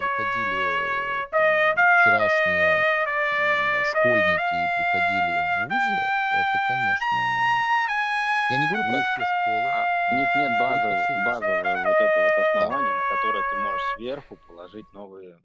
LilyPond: \new Staff \with { instrumentName = "trumpet" } { \time 4/4 \tempo 4 = 137 cis''2. dis''4 | f''4 dis''2 d''4~ | d''4 dis''4 f''2~ | f''4 g''2. |
ais''2 gis''2 | fis''4 f''2.~ | f''2 dis''8 f''16 fis''16 dis''4~ | dis''4 cis''2. | }